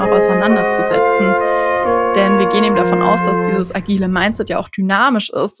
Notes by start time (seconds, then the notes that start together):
0.00 G#3 G#4 C5 D#5
0.49 F#4
0.89 A3 F4 F5
1.40 D#5
1.83 A#3 C#5
2.27 A#4
2.72 F3 C5
3.20 A4